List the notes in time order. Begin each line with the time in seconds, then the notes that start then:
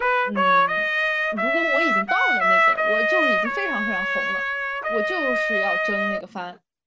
0.00 B4
0.35 C#5
0.67 D#5
1.36 E5
2.07 F#5
2.40 E5
2.76 D#5
3.45 C#5
4.83 D#5